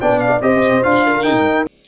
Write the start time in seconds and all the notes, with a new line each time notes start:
0.00 B3 D4 D5 G5
0.19 F5
0.40 C4 G4 C5 D#5
0.82 D4 F4 F5
1.05 A#4
1.22 D#4 G5